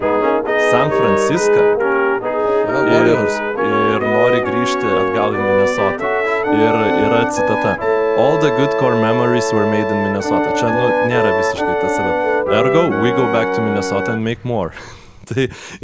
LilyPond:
<<
  \new Staff \with { instrumentName = "trumpet" } { \time 4/4 \tempo 4 = 135 gis'4 dis''4 cis''4 b'4 | ais'4 gis'4 ais'4 b'4 | cis''4 dis''4 cis''2 | d''4. e''4 fis''4.~ |
fis''8 gis''4 a''2~ a''8~ | a''2. fis''4 | gis''4 a''4 fis''2 | e''4 fis''2. | }
  \new Staff \with { instrumentName = "horn" } { \time 4/4 dis'4 gis'4 ais'4 gis'4 | g'4 gis'4 g'4 gis'4 | fis'1~ | fis'4 b'8 a'2~ a'8~ |
a'8 b'4 cis''2~ cis''8~ | cis''2. a'4 | b'4 cis''4 a'4 b'4~ | b'4 ais'2. | }
  \new Staff \with { instrumentName = "trombone" } { \time 4/4 b8 cis'8 dis'2. | cis'4 dis'2. | cis'4 b4 cis'2 | b4 g'8 fis'8 e'8 d'4.~ |
d'4. e'2~ e'8~ | e'2. d'4~ | d'4 e'4 d'2 | g'4 cis'2. | }
  \new Staff \with { instrumentName = "tuba" } { \time 4/4 gis8 ais8 b4 g4 gis4 | ais4 b8 cis'8 dis'4 gis4 | ais4 b2 ais4 | b4. cis'4 d'4 c'8~ |
c'8 b4 a2~ a8~ | a2. d'8 cis'8 | b4 a4 d'8 cis'8 b8 a8 | g4 fis2. | }
>>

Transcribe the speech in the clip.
San Franciską A, ir, ir nori grįžti atgal į Minnesotą. Ir yra citata. All the good core memories were made in Minnesota. Čia, nu, nėra visiškai tas, bet ergo, we go back to Minnesota and make more. tai